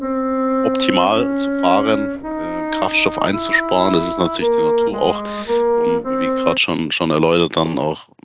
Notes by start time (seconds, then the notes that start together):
0.00 C4
1.09 C#4
2.22 D#4
3.31 E4
4.40 A#3
4.90 G#3
5.46 A#3
6.03 C4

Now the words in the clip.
optimal zu fahren, äh, Kraftstoff einzusparen. Das ist natürlich die Natur auch, um, wie gerade schon, schon erläutert, dann auch